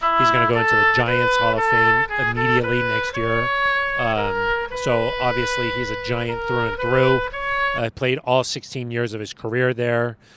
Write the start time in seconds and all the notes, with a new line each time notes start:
0.01 E4
0.54 A4
1.06 B4
1.56 A4
2.08 G#4
2.35 A4
2.62 B4
3.13 C#5
4.16 A#4
4.70 B4
6.28 A#4
6.78 B4
7.32 C#5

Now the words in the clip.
He's going to go into the Giants Hall of Fame immediately next year. Um, so obviously he's a Giant through and through. Uh, played all 16 years of his career there.